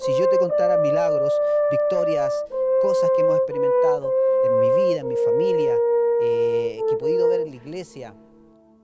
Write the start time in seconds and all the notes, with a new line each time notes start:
0.00 C5
0.49 D5
2.50 C5
3.50 B4
4.01 C5
5.01 A#4
6.76 A4
7.01 A#4